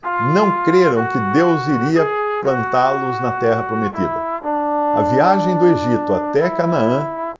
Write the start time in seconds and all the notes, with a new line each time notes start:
0.04 F4
0.95 F#4
1.95 G#4
2.45 F#4
3.93 E4
4.42 D4
6.39 E4